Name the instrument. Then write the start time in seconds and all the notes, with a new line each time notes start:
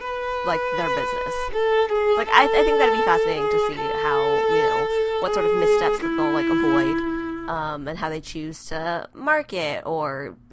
violin
0.00 B4
1.53 A4
1.89 G#4
2.26 A4
3.35 G#4
3.76 A4
5.25 G#4
6.01 E4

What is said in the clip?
like their business. Like I, I think that'd be fascinating to see how you know what sort of missteps that they'll like avoid um, and how they choose to market or